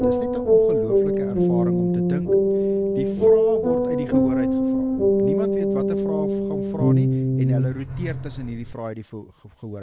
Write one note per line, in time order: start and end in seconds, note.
0.00 0.45 B3
0.45 0.89 A3
0.89 1.34 G3
1.34 2.25 F3
2.26 3.17 G3
3.19 3.63 A3
3.63 4.08 B3
4.11 4.98 C4
4.98 6.79 G3
6.79 7.70 C3